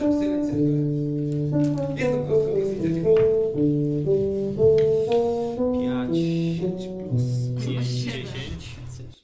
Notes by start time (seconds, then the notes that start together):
0.00 D4
0.52 D3
1.52 D4
1.74 C#4
2.01 B3
2.28 A3
2.52 G3
2.79 E3
3.03 A3
3.54 D3
4.04 G3
4.57 A3
5.07 A#3
5.57 B3
6.07 E3
6.60 F#3
7.10 B2